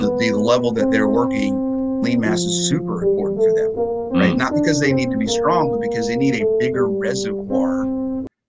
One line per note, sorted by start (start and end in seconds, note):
0.00 0.75 B3
0.78 2.24 C4
2.24 2.99 F3
3.00 3.36 G3
3.36 3.74 A3
3.76 4.10 A#3
4.10 4.47 C4
4.50 4.88 D4
4.88 5.26 C4
5.26 6.39 A#3
6.39 6.73 A3
6.73 7.48 G3
7.49 8.24 C4